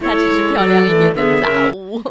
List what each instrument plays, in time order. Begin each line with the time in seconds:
0.00 cello A3, viola E4, clarinet A4, trumpet C#5
0.29 cello G#3
0.56 cello F#3, viola F#4, trumpet D5
0.87 cello E3, viola A3
1.14 cello D3, viola B3, clarinet G#4, trumpet E5
1.42 cello C#3, viola C#4, clarinet A#4